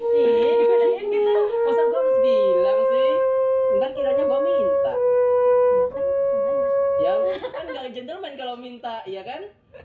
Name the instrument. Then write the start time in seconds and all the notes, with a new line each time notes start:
horn
0.00 A#4
1.01 G#4
1.49 A#4
1.94 C5
3.95 C#5
4.92 B4
5.91 C#5